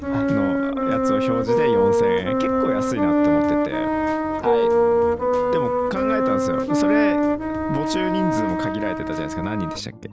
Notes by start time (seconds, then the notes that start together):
0.00 C#4
0.74 C4
1.46 A#3
2.24 C4
2.95 D4
3.71 D#4
4.43 A#3
5.18 B3
5.93 C4
6.67 D4
7.38 D#4